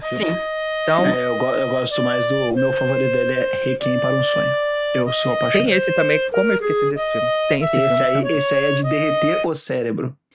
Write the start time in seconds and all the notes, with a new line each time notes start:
0.01 D#5
1.89 D5
2.53 C5
3.80 D5
5.04 D#5
5.68 C5
6.32 A#4
6.60 G#4
6.95 D#5
7.60 E5
8.23 C#5
8.83 D#5